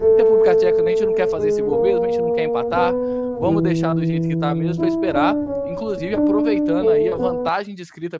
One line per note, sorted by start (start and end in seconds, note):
0.00 1.36 A3
1.36 1.70 G#3
1.71 2.73 A#3
2.74 3.42 B3
3.42 4.77 E3
4.77 5.11 E4
5.13 5.45 D4
5.45 6.13 C#4
6.14 6.80 D4
6.80 7.14 A3
7.18 7.49 B3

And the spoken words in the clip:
República Tcheca, a gente não quer fazer esse gol mesmo, a gente não quer empatar, vamos deixar do jeito que está mesmo para esperar, inclusive aproveitando aí a vantagem descrita